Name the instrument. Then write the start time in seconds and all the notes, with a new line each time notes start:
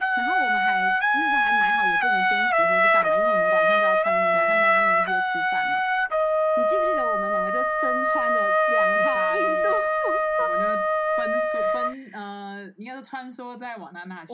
trumpet
0.00 F#5
1.01 G#5
2.02 F#5
2.52 E5
3.03 D#5
4.04 E5
5.06 F#5
6.10 D#5